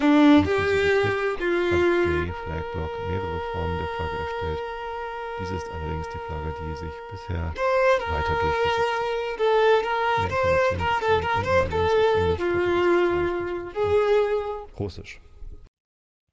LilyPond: \new Staff \with { instrumentName = "violin" } { \time 4/4 \tempo 4 = 131 d'4 g'2 f'4~ | f'4 ais'2.~ | ais'1~ | ais'1~ |
ais'8 c''4 ais'2~ ais'8~ | ais'8 a'4 ais'4 c''4 ais'8 | a'8 ais'8 c''8 a'4. f'4~ | f'2 gis'2 | }